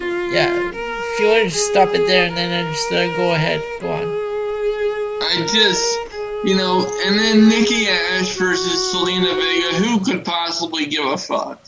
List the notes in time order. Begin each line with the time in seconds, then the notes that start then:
0.00 F4
0.72 A#4
1.52 G#4
2.28 A#4
3.80 G#4
5.30 A#4
6.11 G#4
8.35 F#4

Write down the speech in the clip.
Yeah. If you want to stop it there and then I just uh, go ahead, go on. I just, you know, and then Nikki Ash versus Zelina Vega. Who could possibly give a fuck?